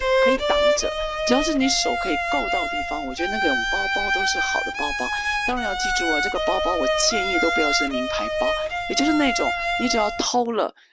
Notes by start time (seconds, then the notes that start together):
0.00 C5
0.39 D5
0.80 D#5
1.59 F5
3.17 G5
4.74 G#5
5.57 F#5
6.34 D#5
7.10 F5
7.90 D#5
8.69 F5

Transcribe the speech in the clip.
可以挡着。只要是你手可以够到地方，我觉得那种包包都是好的包包。当然要记住啊，这个包包我建议都不要是名牌包，也就是那种你只要偷了。